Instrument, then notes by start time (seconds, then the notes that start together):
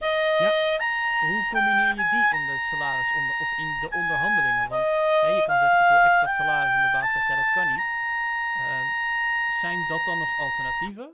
clarinet
0.01 D#5
0.79 A#5
1.54 G5
1.97 G#5
2.32 A#5
3.90 G#5
4.70 D#5
5.48 F5
6.25 G5
7.01 A5
7.76 A#5